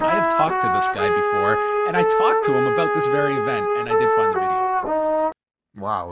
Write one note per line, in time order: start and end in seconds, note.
0.00 0.48 E4
0.48 0.96 F#4
0.97 1.94 G#4
1.94 2.42 A4
2.42 3.87 G#4
3.89 4.35 A4
4.35 4.83 F#4
4.86 5.32 D#4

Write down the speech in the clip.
I have talked to this guy before, and I talked to him about this very event, and I did find the video of it. Wow,